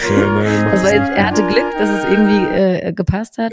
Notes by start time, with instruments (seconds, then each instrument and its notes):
0.00 bassoon A#3, clarinet F4, oboe A#4, flute C#5
0.42 bassoon C4, clarinet D#4, oboe G#4, flute D#5
0.85 clarinet C#4, bassoon C#4, flute F5
1.09 clarinet D#4, flute F#5
1.28 bassoon D4, clarinet F4, oboe A#4, flute G#5
1.73 bassoon D#4, clarinet D#4, flute G5